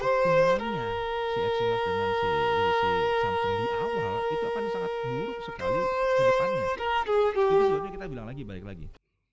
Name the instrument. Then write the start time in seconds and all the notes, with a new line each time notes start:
violin
0.00 C5
0.58 A#4
5.59 C5
6.78 A#4
7.06 G#4
7.35 G4